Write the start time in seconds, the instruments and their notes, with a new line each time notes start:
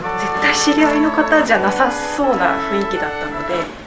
0.00 double bass F#3, trombone F#4, oboe A4 D5
0.38 double bass G#3
0.74 double bass A3, trombone E4, oboe C#5
1.47 double bass B3, trombone D4, oboe F#4 B4
1.84 oboe G#4
2.17 double bass C#4, trombone E4, oboe A4 E5
2.92 double bass D4, trombone D4, oboe F#5
3.30 trombone E4, oboe E5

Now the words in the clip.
絶対知り合いの方じゃなさそうな雰囲気だったので